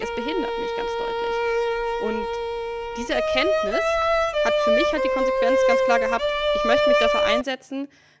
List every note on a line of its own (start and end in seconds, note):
0.00 3.09 A#4
3.10 3.71 D#5
3.71 4.33 E5
4.33 4.95 D5
4.95 6.19 C5
6.19 7.41 D5